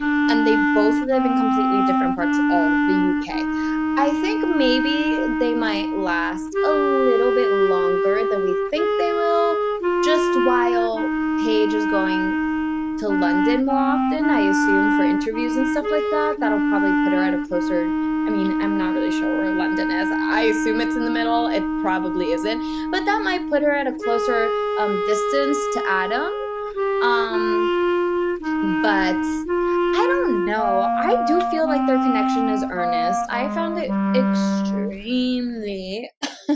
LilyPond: \new Staff \with { instrumentName = "clarinet" } { \time 4/4 \tempo 4 = 55 d'4 c'4 d'4 dis'4~ | dis'2 g'2 | gis'4 f'4 dis'2 | d'8 c'8 d'4 dis'8 gis'8 d'4 |
dis'1~ | dis'2 gis'2~ | gis'8 g'8 f'4 dis'4 f'4 | ais4 c'4 ais8 gis8 g4 | }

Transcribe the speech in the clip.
and they both live in completely different parts of the UK. I think maybe they might last a little bit longer than we think they will, just while Paige is going to London more often, I assume, for interviews and stuff like that. That'll probably put her at a closer. I mean, I'm not really sure where London is. I assume it's in the middle. It probably isn't, but that might put her at a closer um, distance to Adam. Um, but I don't know. I do feel like their connection is earnest. I found it extremely